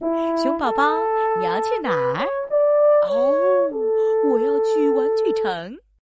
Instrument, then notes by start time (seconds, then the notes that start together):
horn
0.01 E4
0.63 A4
1.84 B4
2.16 C#5
2.50 D5
3.07 C#5
3.71 A4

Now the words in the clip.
熊宝宝，你要去哪儿？哦，我要去玩具城。